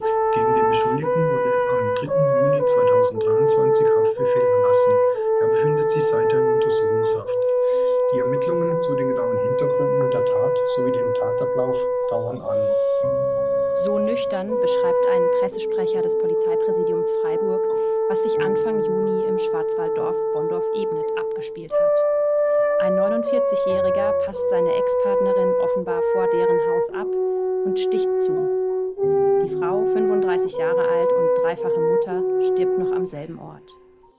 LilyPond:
\new Staff \with { instrumentName = "horn" } { \time 4/4 \tempo 4 = 58 a'4 b'4 cis''8 b'8 a'4 | b'4 a'2 b'4~ | b'1 | cis''2 b'4 a'4~ |
a'1~ | a'4 d''4. cis''4 b'8~ | b'4 ais'4 fis'2 | g'8 fis'4 b'4 ais'8 fis'4 | }